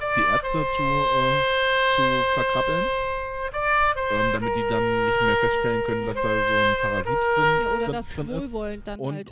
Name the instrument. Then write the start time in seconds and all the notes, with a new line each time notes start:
oboe
0.00 D5
0.42 C5
3.52 D5
3.95 C5
4.41 A#4
6.15 C5
7.05 A#4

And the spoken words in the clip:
die Ärzte zu, äh, zu verkrabbeln, ähm, damit die dann nicht mehr feststellen können, Mhm. dass da so ein Parasit drin, ja, oder drin, das drin ist. Wohlwollend dann Und, halt.